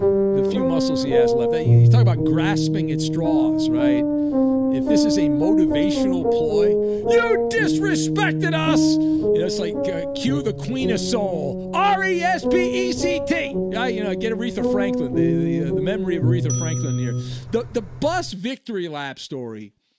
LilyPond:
\new Staff \with { instrumentName = "tuba" } { \time 4/4 \tempo 4 = 111 g4 c'4 ais4 ais,4 | dis2 dis'4 d'4 | c'4 d'4 dis'8 d'8 c'8 ais8 | gis4 ais4 dis2 |
dis'4 gis4 cis'4 cis4 | fis2. b4 | cis'4 fis2 b4 | e4 fis4 b,2 | }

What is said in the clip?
the few muscles he has left. You talk about grasping at straws, right? If this is a motivational ploy, you disrespected us. You know, it's like uh, cue the Queen of Soul, R E S P E C T. Yeah, you know, get Aretha Franklin, the the, uh, the memory of Aretha Franklin here. The the bus victory lap story